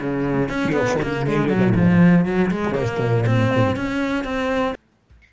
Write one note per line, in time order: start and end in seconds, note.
0.00 0.48 C#3
0.48 0.72 C#4
0.72 0.97 B3
1.01 1.26 A#3
1.26 1.48 G#3
1.48 1.73 F#3
1.75 2.25 F3
2.25 2.50 F#3
2.51 2.74 G#3
2.74 3.24 A#3
3.26 3.76 C4
3.76 4.24 C#4
4.24 4.74 C4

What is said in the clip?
tiro fuori il meglio da loro. Questa è la mia qualità.